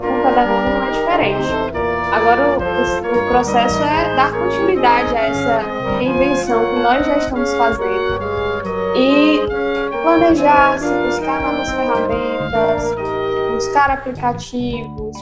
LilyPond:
<<
  \new Staff \with { instrumentName = "oboe" } { \time 4/4 \tempo 4 = 139 ais'2. c''4 | d''2 c''4 cis''4 | dis''4 c''4 cis''4 dis''4 | f''4 dis''4 gis''4 fis''4~ |
fis''4 f''4 fis''4 f''4 | dis''2 f''4 g''4 | gis''4 f''4 g''2 | f''2 dis''2 | }
  \new Staff \with { instrumentName = "saxophone" } { \time 4/4 f'4 g'2~ g'8 a'8 | ais'2 a'4 ais'4~ | ais'4 gis'4. g'8 gis'4~ | gis'4. ais'8 c''4 cis''4 |
dis''4 cis''2.~ | cis''4 c''4 cis''2 | c''4 ais'2 c''4~ | c''4 ais'2. | }
  \new Staff \with { instrumentName = "horn" } { \time 4/4 d'2 dis'2 | f'1 | dis'2 cis'4 dis'4 | cis'4 c'4 f'2 |
dis'4 gis'4 fis'4 gis'4 | ais'4 gis'2 ais'4 | dis'4 f'4 dis'2~ | dis'4 d'4 g'2 | }
  \new Staff \with { instrumentName = "bassoon" } { \time 4/4 ais4 g4 dis8 d8 c4 | ais,4 ais4 f4 ais8 gis8 | g4 gis4 ais4 c'4 | cis'4 gis8 g8 f4 ais4 |
c'4 cis'4 ais4 gis4 | fis4 gis4 cis'4 ais4 | c'4 d'4 dis'8 d'8 c'8 ais8 | gis4 ais4 dis2 | }
>>